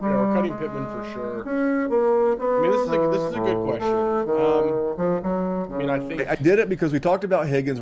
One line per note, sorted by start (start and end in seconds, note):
0.00 0.47 G3
0.47 1.42 G#3
1.44 1.89 C#4
1.89 2.36 A#3
2.38 2.85 B3
2.86 3.31 E3
3.31 3.78 A2
3.79 4.24 A3
4.24 4.95 D#3
4.96 5.20 F3
5.22 5.67 F#3
5.67 6.15 C#3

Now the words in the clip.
Yeah, we're cutting Pittman for sure. I mean, this is a this is a good question. Um, I mean, I think I did it because we talked about Higgins.